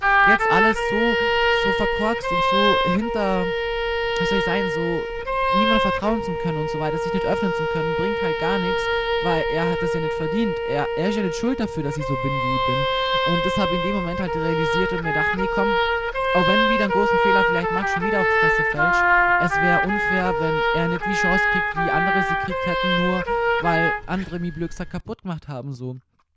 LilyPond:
\new Staff \with { instrumentName = "oboe" } { \time 4/4 \tempo 4 = 80 g'8 a'8 ais'2 c''4 | ais'2. c''4 | ais'1~ | ais'1 |
c''2. ais'4 | gis'8 ais'4 c''4 ais'4 a'16 g'16 | a'4 f'4 g'8 gis'8 ais'4 | gis'4 g'4 c''4 ais'8 gis'8 | }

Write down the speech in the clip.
Jetzt alles so, so verkorkst und so hinter, wie soll ich sagen, so niemandem vertrauen zu können und so weiter, sich nicht öffnen zu können, bringt halt gar nichts, weil er hat das ja nicht verdient. Er, er ist ja nicht schuld dafür, dass ich so bin, wie ich bin. Und das habe ich in dem Moment halt realisiert und mir gedacht, nee, komm, auch wenn wieder einen großen Fehler vielleicht machst, schon wieder auf die Fresse fälsch, es wäre unfair, wenn er nicht die Chance kriegt, wie andere sie kriegt hätten, nur weil andere mir Blöcksack kaputt gemacht haben, so.